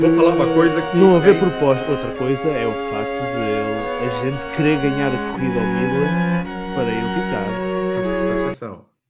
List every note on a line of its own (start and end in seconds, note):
0.00 1.08 A#3
0.00 1.07 A#4
0.00 1.07 C#5
0.00 2.15 F#5
1.08 2.17 C4
1.08 4.29 G#4
1.08 2.14 D#5
2.14 3.75 C#4
2.14 5.35 C#5
2.14 4.31 F5
3.75 4.28 B3
4.28 4.81 A#3
4.28 7.50 C#4
4.28 5.37 F#5
4.81 5.34 G#3
5.35 5.89 F#3
5.35 6.44 B4
5.35 6.44 G#5
5.91 6.45 F3
6.44 8.54 F#3
6.44 8.03 A#4
6.44 7.48 F#5
7.48 8.03 F#4
7.48 8.54 C#5
8.03 8.54 E4
8.03 8.54 G#4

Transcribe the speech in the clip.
Vou falar uma coisa que Não haver é- proposta. Outra coisa é o facto de ele, a gente querer ganhar a corrida ao Milan para ele ficar. Presta, presta atenção.